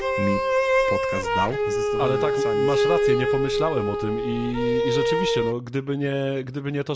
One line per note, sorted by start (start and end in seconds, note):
0.00 1.23 C5
1.23 1.48 A#4
1.51 4.53 G#4
4.53 5.52 A#4